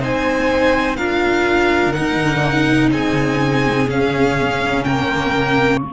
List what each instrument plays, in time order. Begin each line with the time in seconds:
0.00 cello C4, viola D#4, violin C5 G#5
0.96 cello D4, viola F4, violin A#4 F5
1.92 viola D#4, cello D#4, violin F#5
2.90 cello C4, violin G#4 G#5
3.85 viola C#4, cello C#4, violin F5
4.84 cello A#3, violin A#4 G5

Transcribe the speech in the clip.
ya gue pulang dong hari minggunya kan sampai rumah itu jam